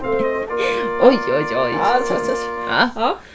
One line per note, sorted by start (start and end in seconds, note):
0.00 0.48 A3
0.00 0.47 C4
0.00 0.47 C5
0.00 0.22 F5
0.22 0.46 D#5
0.47 2.81 A#3
0.47 2.81 F4
0.47 2.80 A#4
0.47 2.81 D5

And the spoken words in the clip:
oj, oj, oj. Ja, så, så. ja, ja.